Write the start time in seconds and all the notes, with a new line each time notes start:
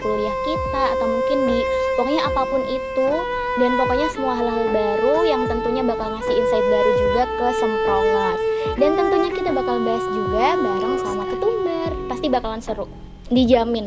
0.00 C5
3.10 B4
4.14 A4
6.20 B4
7.21 A4
8.78 G4
9.31 F#4